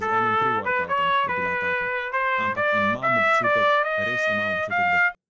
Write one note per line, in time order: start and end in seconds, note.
0.01 0.64 A4
0.64 0.86 B4
0.88 1.28 C#5
1.28 2.12 B4
2.12 2.55 C5
2.56 2.98 D5
3.02 3.43 E5
3.43 3.84 D5
3.84 4.69 D#5
4.70 5.13 F5